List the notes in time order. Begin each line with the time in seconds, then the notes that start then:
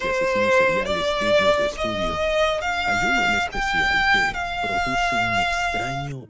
0.00 C5
0.85 D5
1.77 D#5
2.61 F5
3.51 G5
4.33 F5